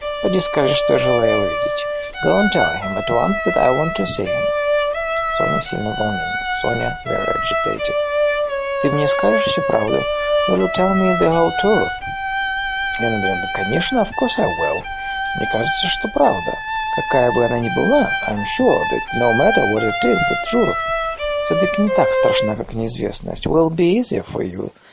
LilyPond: \new Staff \with { instrumentName = "violin" } { \time 4/4 \tempo 4 = 85 d''2. fis''4 | e''2 d''4 e''4 | fis''2 e''4 d''4 | cis''2 d''4 e''4 |
fis''4 g''2. | a''4 g''2 a''4~ | a''4 g''4 a''4 g''4 | f''4 e''4 d''4 c''4 | }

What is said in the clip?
Поди скажи, что я желаю увидеть. Go and tell him at once that I want to see him. Соня в сильном волнении. Соня very agitated. Ты мне скажешь всю правду? Will you tell me the whole truth? Надаю, да, конечно, of course I will. Мне кажется, что правда. Какая бы она ни была, I'm sure that no matter what it is, the truth все-таки не так страшна, как неизвестность. Will be easier for you